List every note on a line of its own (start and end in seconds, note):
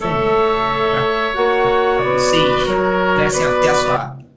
0.00 1.33 A3
0.00 1.33 A4
0.00 2.34 C#5
0.00 1.35 E5
1.34 2.02 A#3
1.34 3.97 F#4
1.34 1.98 F#5
1.98 2.67 B3
1.98 2.65 D5
2.34 2.65 B4
2.65 3.32 F#3
2.65 3.32 A#4
2.65 3.33 C#5
3.32 3.97 B3
3.32 3.97 B4
3.32 3.97 D5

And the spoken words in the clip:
fundo para vocês tivessem acesso a,